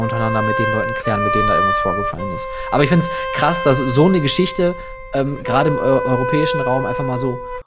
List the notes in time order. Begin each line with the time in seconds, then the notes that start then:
0.00 C5
1.03 D5
2.17 C5
5.43 B4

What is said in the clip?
untereinander mit den Leuten klären, mit denen da irgendwas vorgefallen ist. Aber ich finde es krass, dass so eine Geschichte ähm, gerade im europäischen Raum einfach mal so